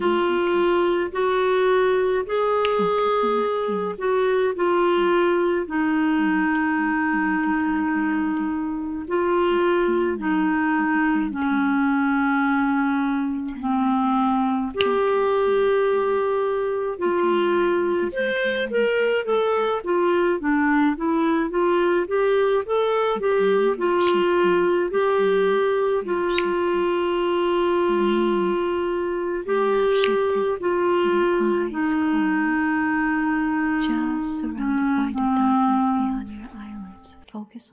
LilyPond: \new Staff \with { instrumentName = "clarinet" } { \time 4/4 \tempo 4 = 53 f'4 fis'4 gis'4. fis'8 | f'4 dis'2. | f'4 dis'4 cis'2 | c'4 g'2 f'4 |
c''8 ais'8 a'8 f'8 d'8 e'8 f'8 g'8 | a'8 g'8 f'4 g'4 f'4~ | f'2 g'4 f'4 | dis'2~ dis'8 cis'8 c'4 | }